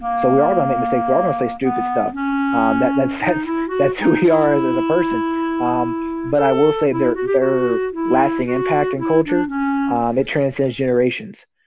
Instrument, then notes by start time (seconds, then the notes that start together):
clarinet
0.00 A#3
1.61 B3
2.12 C#4
3.19 D#4
3.44 E4
3.67 F#4
3.98 D#4
4.26 E4
6.34 A4
6.90 E4
7.14 F#4
7.26 G4
7.39 F#4
7.92 E4
8.44 F#4
8.97 E4
9.24 D4
9.46 C#4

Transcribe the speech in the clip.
So we are going to make mistakes. We are going to say stupid stuff. Um, that, that's that's that's who we are as, as a person. Um, but I will say their their lasting impact in culture um, it transcends generations.